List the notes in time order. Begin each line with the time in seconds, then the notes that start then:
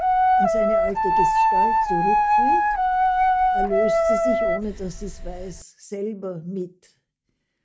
0.00 F#5
0.44 E5
0.94 A5
1.85 G#5
2.75 F#5
3.68 E5